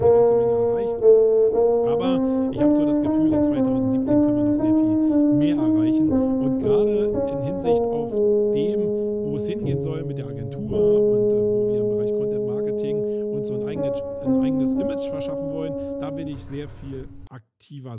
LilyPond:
\new Staff \with { instrumentName = "tuba" } { \time 4/4 \tempo 4 = 118 ais2 a4 ais4 | c'4 d'4 dis'8 d'8 c'4 | d'4 dis'4 d'4 dis'4 | c'4 gis4 cis'4 ais4 |
gis2. cis4~ | cis4 gis2.~ | gis2. cis'4 | c'4 cis'2. | }